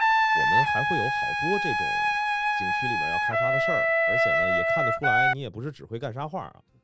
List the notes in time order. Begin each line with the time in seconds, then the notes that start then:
0.00 A5
0.65 G#5
3.32 E5
5.02 F#5